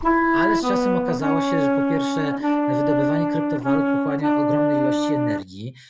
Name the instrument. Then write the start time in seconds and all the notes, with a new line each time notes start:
saxophone
0.02 E4
0.62 B3
1.19 C#4
2.40 D4
3.62 C#4
4.20 D4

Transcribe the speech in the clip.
Ale z czasem okazało się, że po pierwsze wydobywanie kryptowalut pochłania ogromne ilości energii.